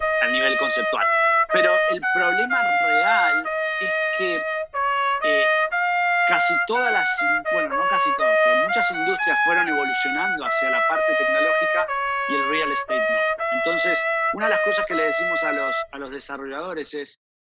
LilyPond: \new Staff \with { instrumentName = "trumpet" } { \time 4/4 \tempo 4 = 121 dis''2 e''4 dis''4 | fis''4 f''2 dis''4~ | dis''4. cis''4 dis''4 f''8~ | f''4. fis''4 f''8 dis''8 cis''8~ |
cis''8 dis''4 f''8 fis''8 gis''4 fis''8~ | fis''4 e''4 dis''2 | cis''2 dis''4 e''4~ | e''4 dis''4 e''2 | }